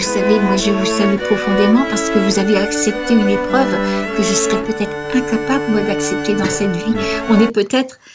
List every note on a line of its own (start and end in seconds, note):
0.00 0.58 G#3
0.00 0.59 B3
0.00 1.16 E4
0.00 0.58 B4
0.58 1.16 A3
0.58 1.03 A3
0.58 1.18 C#5
1.05 1.18 C#4
1.16 1.75 B3
1.16 1.74 F#4
1.16 1.74 B4
1.16 1.75 D5
1.74 2.31 C#4
1.74 2.32 E4
1.74 2.91 A4
1.74 2.33 E5
2.31 2.89 D4
2.31 4.07 D4
2.31 3.48 F#5
2.90 3.48 B3
2.90 4.06 B4
3.48 4.04 G3
3.48 4.63 E5
4.04 4.62 A3
4.04 4.64 C#4
4.04 7.50 A4
4.63 6.94 D3
4.63 6.95 D4
4.63 6.94 F#5
6.94 7.50 A3
6.94 7.50 C#4
6.94 7.22 E5
7.22 7.50 F#5